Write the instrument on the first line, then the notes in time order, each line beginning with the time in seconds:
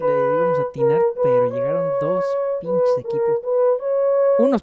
horn
0.00 B4
0.77 A#4
1.16 B4
1.50 C#5
2.64 B4
3.04 A#4
3.43 B4
3.79 C#5